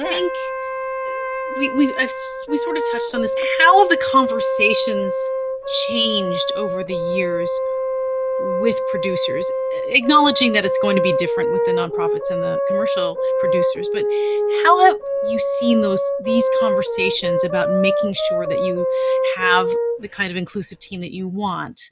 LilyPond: \new Staff \with { instrumentName = "horn" } { \time 4/4 \tempo 4 = 96 c''1 | ais'4 c''2.~ | c''4 cis''2 c''4~ | c''1 |
cis''4 c''4 ais'4 gis'8 cis''8~ | cis''4 c''4 gis'2 | cis''2 c''4 ais'8 c''8 | d''4 dis''8 cis''8 c''4 ais'4 | }